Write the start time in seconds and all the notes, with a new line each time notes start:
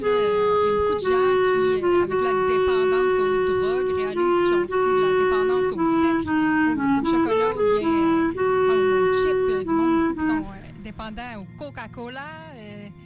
0.00 G#4
1.01 F#4
1.79 F4
2.07 F#4
4.13 F4
4.68 F#4
5.74 E4
6.23 D#4
6.75 C#4
7.02 E4
7.27 A4
7.55 G#4
7.80 E4
8.34 F#4
9.64 E4
10.14 D#4